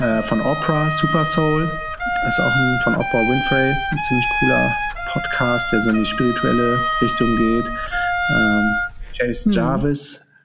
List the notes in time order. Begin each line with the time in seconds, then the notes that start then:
0.00 D#5
1.99 F5
3.00 G5
3.95 G#5
4.95 F5
5.92 D#5
7.90 F5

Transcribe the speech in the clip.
äh, von Opera, Super Soul, ist auch ein von Oprah Winfrey, ein ziemlich cooler Podcast, der so in die spirituelle Richtung geht. Ähm, Chase hm. Jarvis,